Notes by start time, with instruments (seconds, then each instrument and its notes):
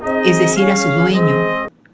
0.00 tuba C4, trombone D#4, horn G#4, trumpet D#5
0.56 trombone C#4, tuba C#4, trumpet F5
1.11 tuba G#3, trombone C4, trumpet D#5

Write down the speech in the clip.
es decir, a su dueño,